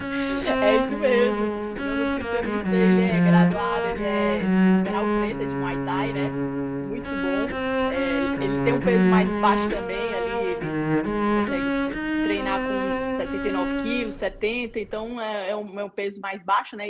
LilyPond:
\new Staff \with { instrumentName = "cello" } { \time 4/4 \tempo 4 = 136 cis'4 c'4 gis2 | cis'4 ais8 gis8 fis4 f4 | ais4 gis4 fis4 gis4 | cis1 |
cis'4 c'4 cis'4 cis4 | fis4 gis4 ais2 | dis4 gis4 cis'4 dis'4 | c'2 cis'2 | }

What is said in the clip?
É isso mesmo. Meu nutricionista, ele é graduado, ele é grau preta de Muay Thai, né? Muito bom. É, ele tem um peso mais baixo também, ali ele consegue treinar com 69 quilos, 70, então é, é, é um peso mais baixo, né?